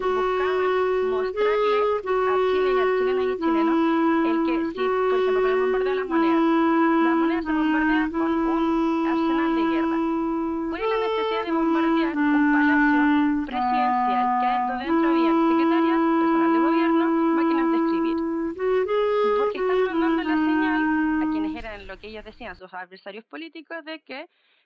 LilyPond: \new Staff \with { instrumentName = "clarinet" } { \time 4/4 \tempo 4 = 89 fis'2 gis'4 fis'4~ | fis'4 e'2 fis'4~ | fis'4 e'2 dis'4 | e'1 |
a'4 e'4 d'2 | b2 e'2~ | e'2.~ e'8 fis'8 | gis'4 fis'8 e'8 dis'2 | }